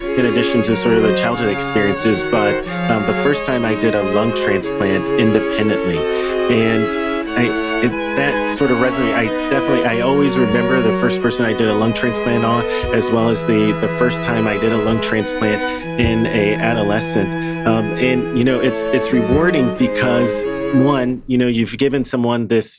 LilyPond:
<<
  \new Staff \with { instrumentName = "violin" } { \time 4/4 \tempo 4 = 91 cis''4. dis''8 f''4 fis''4 | f''4 dis''2 cis''4~ | cis''4 dis''4 e''4 fis''4 | gis''4 fis''8 e''8 dis''4 cis''4~ |
cis''4 dis''2. | e''2. fis''4 | gis''1 | cis''4 dis''4 c''4 cis''4 | }
  \new Staff \with { instrumentName = "violin" } { \time 4/4 gis'4 ais'8 c''8 cis''4. c''8 | cis''2 c''4 gis'4~ | gis'8 a'4 gis'4. cis''4 | b'4 cis''4 b'4 ais'4~ |
ais'4 b'2.~ | b'1~ | b'2. gis'4 | a'2 gis'2 | }
  \new Staff \with { instrumentName = "viola" } { \time 4/4 f'4 fis'4 gis'4 fis'4 | gis'4. dis'8 gis'8 fis'8 e'4~ | e'4 fis'4 e'2~ | e'8 dis'8 cis'4 dis'8 e'8 fis'4~ |
fis'2 gis'4 a'8 fis'8 | gis'2. dis'4 | e'1~ | e'4 fis'4 dis'4 e'4 | }
  \new Staff \with { instrumentName = "cello" } { \time 4/4 cis'4 fis4 cis4 dis4 | f8 fis8 gis2 cis4 | cis'4 c'4 cis'4 a4 | gis4 ais4 b4 fis4~ |
fis4 b4 gis4 b4 | e2 gis4 b4 | e1 | a4 fis4 gis4 cis4 | }
>>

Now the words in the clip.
in addition to sort of the childhood experiences, but um, the first time I did a lung transplant independently. And I, it, that sort of resonated. I definitely, I always remember the first person I did a lung transplant on, as well as the the first time I did a lung transplant in a adolescent. Um, and you know, it's it's rewarding because one, you know, you've given someone this,